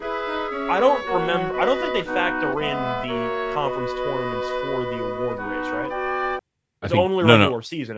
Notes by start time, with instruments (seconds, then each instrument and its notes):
0.00 bassoon E4, clarinet G#4, oboe B4, flute E5
0.26 bassoon D#4
0.50 bassoon C#4, oboe C#5
0.75 bassoon B3
1.03 bassoon A#3, clarinet F#4, flute F#5
1.30 bassoon F#3
1.51 bassoon B3, oboe B4, flute D#5
2.03 bassoon B2, clarinet D#4, oboe F#4, flute B4
2.56 bassoon G#3, clarinet B3, oboe B4, flute E5
3.06 bassoon A#3, clarinet F#4, oboe C#5
3.59 bassoon B3, oboe B4, flute D#5
5.37 clarinet D#4, oboe F#4, flute B4
5.89 clarinet F#4, oboe D5, flute G5